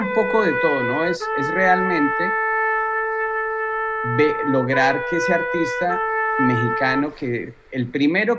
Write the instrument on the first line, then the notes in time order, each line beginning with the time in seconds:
trumpet
0.00 B4
1.20 A4
4.71 B4
5.88 A4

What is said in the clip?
un poco de todo, ¿no? Es, es realmente lograr que ese artista mexicano, que el primero